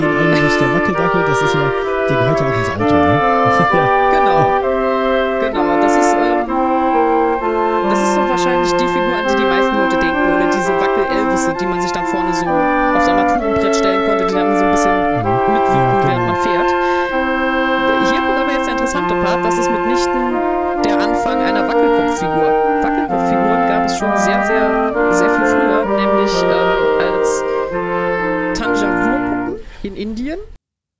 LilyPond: <<
  \new Staff \with { instrumentName = "flute" } { \time 4/4 \tempo 4 = 65 d''2 e''4 f''4 | g''4 e''4 f''4 g''4 | a''2 g''2~ | g''8 a''4 g''8 f''8 e''4 f''8~ |
f''8 g''4 a''4 g''4.~ | g''8 a''4. f''2 | g''4 f''4 dis''4 d''8 c''8 | d''8 dis''8 c''2 ais'4 | }
  \new Staff \with { instrumentName = "oboe" } { \time 4/4 a'4 ais'4 b'8 cis''8 d''4~ | d''4 c''4 a'4 c''4~ | c''1~ | c''4. d''4 e''4 d''8~ |
d''8 c''2.~ c''8~ | c''2~ c''8 ais'4.~ | ais'4 a'4 g'4 f'4 | ais'2 a'4 f'4 | }
  \new Staff \with { instrumentName = "clarinet" } { \time 4/4 f'4 g'2 a'4 | g'2 f'4 e'4 | f'2 g'8 e'8 f'8 g'8 | e'8 f'8 e'8 d'4 a'4.~ |
a'8 g'4 f'4 e'4.~ | e'8 f'2~ f'8 dis'8 d'8 | dis'8 d'8 c'4 ais8 c'8 d'4 | g'2 f'8 dis'8 d'4 | }
  \new Staff \with { instrumentName = "bassoon" } { \time 4/4 d'4 g'8 f'8 e'4 d'8 c'8 | b4 c'4 d'4 c'8 ais8 | a8 g8 f4 c'4 d'8 e'8 | c'8 f'4 b4 cis'4 d'8~ |
d'8 e'4 f'4 c'4.~ | c'8 f4 f'8 dis'8 d'8 c'8 ais8 | dis4 f4 g8 a8 ais8 a8 | g8 f8 dis4 f4 ais,4 | }
>>